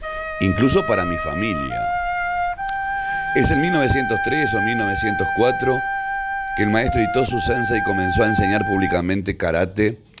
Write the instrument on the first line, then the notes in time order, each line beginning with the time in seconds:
flute
0.01 D#5
1.69 F5
2.56 G5
6.84 F5
7.29 G5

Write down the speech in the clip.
incluso para mi familia. Es en 1903 o 1904 que el maestro Itosu Sensei comenzó a enseñar públicamente karate